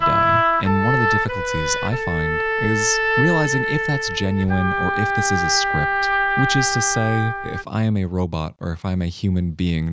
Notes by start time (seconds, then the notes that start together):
0.00 E4
0.64 A4
1.28 B4
1.90 A4
4.48 G4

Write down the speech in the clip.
day. And one of the difficulties I find is realizing if that's genuine or if this is a script. Which is to say, if I am a robot or if I'm a human being